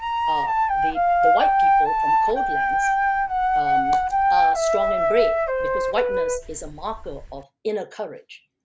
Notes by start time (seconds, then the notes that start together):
0.00 A#5
0.47 A5
0.69 G5
0.94 F5
1.39 G5
1.85 A5
2.35 G5
3.27 F#5
4.10 G5
4.54 E5
5.47 C5
5.94 B4